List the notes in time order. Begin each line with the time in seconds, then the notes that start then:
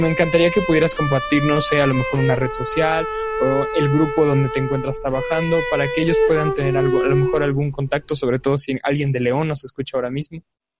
0.00 C5
0.96 D5
1.92 C5
2.17 A#4
2.39 A4
5.14 B4
6.08 A4
6.35 G4
6.60 F#4